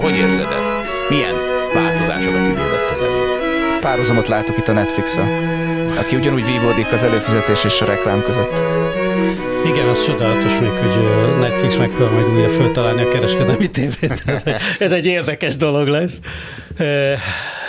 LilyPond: <<
  \new Staff \with { instrumentName = "violin" } { \time 4/4 \tempo 4 = 141 fis''4 e''2 dis''4 | gis''4 fis''4 e''4 dis''4 | e''4 fis''4 gis''2~ | gis''2. a''4 |
gis''8 fis''8 e''4~ e''16 fis''16 e''8 dis''4 | cis''2 b'2 | e''4 dis''4 cis''2 | b'2 dis''4 cis''4 | }
  \new Staff \with { instrumentName = "violin" } { \time 4/4 ais'4 b'4 cis''4 b'4~ | b'4 ais'4 b'2~ | b'8 ais'8 b'2.~ | b'2. cis''4 |
dis''4 cis''2 b'4~ | b'4 ais'4 fis'2 | b'8 ais'8 b'2 ais'4 | fis'4 gis'8 ais'8 b'4. ais'8 | }
  \new Staff \with { instrumentName = "viola" } { \time 4/4 cis'4 gis'4 fis'2 | e'8 dis'8 cis'4 gis'4 fis'4 | e'4 fis'4 e'2~ | e'1 |
dis'4 gis'4 fis'2 | gis'4 fis'8 e'8 dis'2 | e'4 fis'4 gis'4 fis'8 e'8 | dis'4 e'4 fis'4.~ fis'16 e'16 | }
  \new Staff \with { instrumentName = "cello" } { \time 4/4 fis4 gis4 ais4 b4 | e4 fis4 gis8 ais8 b4 | cis'4 dis'4 e'2 | e2 e'4 cis'4 |
c'4 cis'8 b8 ais4 b4 | e4 fis4 b,4 a4 | g4 fis4 e4 fis4 | b,4 e4 b,4 fis4 | }
>>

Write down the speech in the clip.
Hogy érzed ezt? Milyen változásokat idézett ez elő? Párhuzamot látok itt a netflix -a, aki ugyanúgy vívódik az előfizetés és a reklám között. Igen, az csodálatos még, hogy Netflix megpróbál majd újra föltalálni a kereskedelmi tévét. Ez, ez egy érdekes dolog lesz.